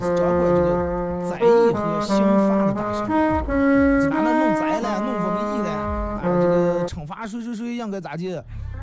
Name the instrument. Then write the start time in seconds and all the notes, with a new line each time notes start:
bassoon
0.00 F3
1.39 A#3
1.72 G#3
2.07 G3
2.74 G#3
3.08 D#4
3.47 C#4
4.12 D#4
4.81 G#3
6.22 F3